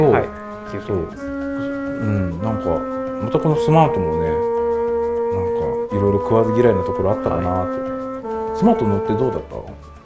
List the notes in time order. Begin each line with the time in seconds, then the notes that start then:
0.01 G#3
1.15 C#4
2.38 C4
3.52 A#3
5.88 B3
7.06 C4
8.22 A3